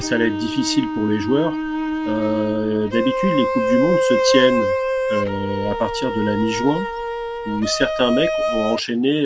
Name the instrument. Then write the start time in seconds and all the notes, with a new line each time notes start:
violin
0.00 D#4
2.90 C5
5.27 A#4
7.61 D#5